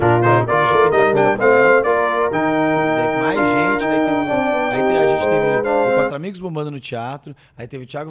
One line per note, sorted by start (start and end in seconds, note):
0.00 0.46 A#2
0.00 0.21 D4
0.00 0.45 F4
0.00 0.21 A#4
0.21 0.47 D#4
0.21 0.44 C5
0.46 0.70 A#3
0.46 0.92 F4
0.46 1.38 A#4
0.46 0.91 D5
0.73 0.91 A3
0.91 1.37 G3
0.91 1.14 D#4
0.91 1.14 D#5
1.14 1.37 D4
1.14 1.39 G5
1.39 1.84 A3
1.39 1.85 C4
1.39 1.86 C5
1.39 1.83 F5
1.83 2.30 A#3
1.83 2.31 F4
1.83 4.27 A#4
1.83 2.29 D5
2.31 2.74 D#3
2.31 3.35 D#4
2.31 3.35 G5
2.74 3.32 D#4
3.35 3.80 D4
3.35 3.80 F4
3.35 3.80 F5
3.80 4.26 D#4
3.80 4.03 D#4
3.80 5.64 G5
4.03 4.26 D4
4.27 4.52 C4
4.27 4.72 D4
4.27 4.73 D5
4.52 4.74 B3
4.72 4.96 C4
4.72 5.64 D#4
4.72 5.19 G4
4.96 5.19 A#3
5.19 6.11 G#3
5.19 5.41 C5
5.41 5.63 B4
5.63 5.87 D4
5.63 6.09 C5
5.63 6.10 F5
5.87 6.10 C4